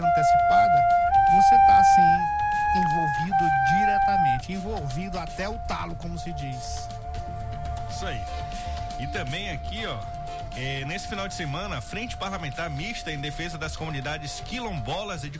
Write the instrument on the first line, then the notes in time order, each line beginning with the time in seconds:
flute
0.00 F5
1.09 G5
2.16 G#5
3.30 G5
4.38 F5